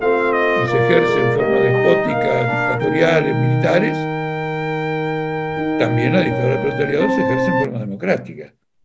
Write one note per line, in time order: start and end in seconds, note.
0.00 0.69 A3
0.00 0.68 C4
0.00 1.36 F4
0.00 0.32 F5
0.32 0.66 D#5
0.66 1.73 A#3
0.66 1.04 A#3
0.66 1.36 D5
1.05 1.40 G#3
1.36 2.06 G4
1.36 2.08 D#5
1.44 2.11 G3
1.77 2.46 D#4
2.07 2.78 A#3
2.07 6.96 A#4
2.07 2.78 F5
2.46 2.80 D4
2.78 5.56 D#3
2.78 7.65 D#4
2.78 6.98 G5
5.56 6.26 D#4
6.28 6.98 C#4
6.97 7.65 C4
6.97 7.65 C5
6.97 7.65 A5